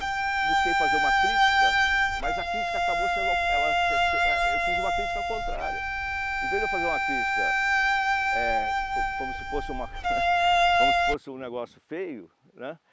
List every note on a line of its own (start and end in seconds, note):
0.00 2.22 G5
2.23 5.56 F5
5.60 10.04 G5
10.04 11.14 F5